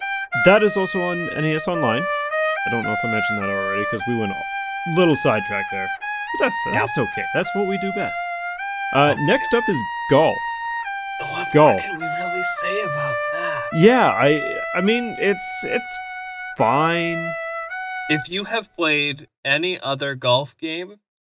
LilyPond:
\new Staff \with { instrumentName = "trumpet" } { \time 4/4 \tempo 4 = 105 g''8 f''8 dis''2 d''4 | dis''8 g''8 f''4 d''4 g''4~ | g''4 gis''4 g''8 gis''8 ais''4 | gis''8 g''8 f''2 g''4 |
a''4 ais''2 g''4~ | g''4 f''4 d''2 | e''2 fis''2~ | fis''4 e''2 fis''4 | }